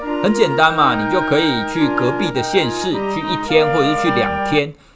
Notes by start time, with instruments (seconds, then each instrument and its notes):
0.00 bassoon D4, clarinet F4, oboe A#4, flute A#5
0.32 bassoon A#3
0.63 clarinet D#4, bassoon D#4, flute G5
1.73 bassoon D4, clarinet F4, flute G#5
2.33 clarinet D#4, bassoon D#4, flute G5
2.58 clarinet F4, flute G#5
2.89 bassoon G3, clarinet G4, oboe D#5, flute A#5
3.17 bassoon G#3, clarinet D#4
3.45 bassoon A#3, clarinet A#4, oboe D5, flute F5
3.79 bassoon G#3
4.04 bassoon G3, flute G5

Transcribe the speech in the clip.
很简单嘛，你就可以去隔壁的县市，去一天或者是去两天，